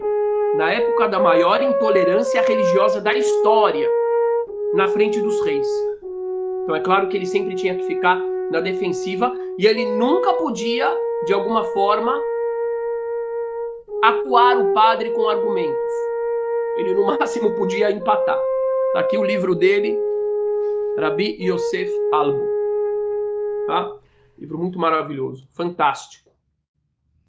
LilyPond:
\new Staff \with { instrumentName = "horn" } { \time 4/4 \tempo 4 = 80 gis'4 ais'8 c''8 cis''4 c''4 | gis'4 ais'4 gis'2 | fis'1~ | fis'4 b'4 ais'2~ |
ais'2~ ais'8 gis'8 g'8. c''16 | ais'1 | c''2 gis'2~ | gis'8 ais'8 gis'2. | }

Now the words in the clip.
na época da maior intolerância religiosa da história, na frente dos reis. Então é claro que ele sempre tinha que ficar na defensiva e ele nunca podia, de alguma forma, acuar o padre com argumentos. Ele no máximo podia empatar. Tá aqui o livro dele, Rabi Yosef Albo. Tá? Livro muito maravilhoso, fantástico.